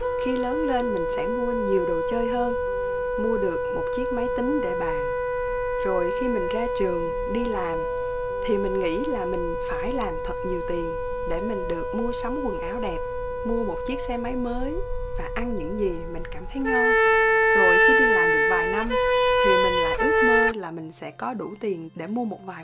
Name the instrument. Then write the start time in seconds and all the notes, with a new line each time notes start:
oboe
0.00 B4
16.64 A4
18.89 B4
19.97 A4